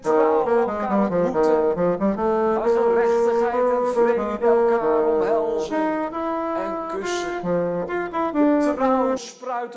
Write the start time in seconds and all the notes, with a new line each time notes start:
0.04 D#3
0.45 A#3
0.66 G#3
0.88 G3
1.09 F3
1.32 D#3
1.75 F3
1.99 G3
2.16 A3
2.63 A#3
3.50 B3
3.93 A#3
4.16 G#3
4.41 A#3
4.80 D#3
5.70 D#4
6.11 E4
7.01 F4
7.42 F3
7.87 F4
8.12 E4
8.33 D4
8.77 C4